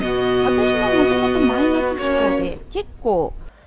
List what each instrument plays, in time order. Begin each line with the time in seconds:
0.00 cello B2, viola B3, violin F#4 D#5
1.48 cello B3
1.98 cello A#3, viola C#4, violin C#5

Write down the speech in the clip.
私ももともとマイナス思考で結構